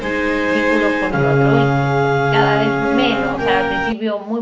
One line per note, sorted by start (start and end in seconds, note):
0.00 1.13 G#3
0.00 1.10 D#4
0.00 1.12 C5
0.00 1.11 G#5
1.10 2.82 C#3
1.10 3.91 C#4
1.10 3.38 G#4
1.10 3.36 F5
2.82 3.10 C#4
3.10 3.38 C4
3.36 3.93 A#3
3.36 3.93 A#4
3.36 3.92 G5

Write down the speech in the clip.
vínculos con un otro y que ca- cada vez menos, o sea, al principio muy